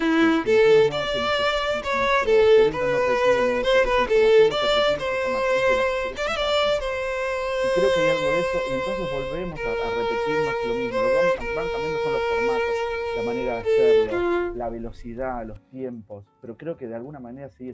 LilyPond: \new Staff \with { instrumentName = "violin" } { \time 4/4 \tempo 4 = 132 e'4 a'4 d''2 | cis''4 a'4 b'2 | c''8 b'8 a'4 d''4 c''4~ | c''4. d''16 e''16 d''4 c''4~ |
c''1~ | c''4 ais'2. | c''4 ais'2.~ | ais'2 a'4 f'4 | }